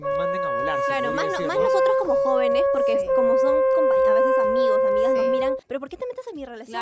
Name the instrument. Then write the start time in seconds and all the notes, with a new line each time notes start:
horn
0.02 C#5
1.53 C5
2.05 C#5
3.06 C5